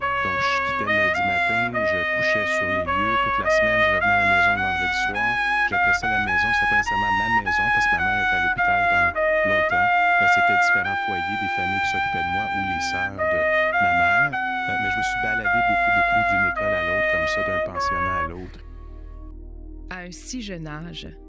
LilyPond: \new Staff \with { instrumentName = "trumpet" } { \time 4/4 \tempo 4 = 105 cis''4. dis''8 f''4 dis''4~ | dis''4 cis''4 dis''4 f''4 | fis''4 gis''4 f''8 fis''8 gis''4 | ais''4 gis''4 fis''4 f''4 |
dis''4 f''2 g''4~ | g''2. dis''4 | f''4 fis''2 f''4~ | f''4 dis''2 cis''4 | }